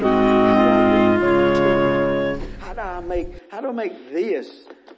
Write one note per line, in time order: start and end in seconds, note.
0.00 1.21 G#2
0.00 1.16 C4
0.00 0.57 F#4
0.00 1.18 D#5
0.57 2.33 F4
1.16 2.39 C#3
1.16 2.34 G#3
1.16 2.39 C#5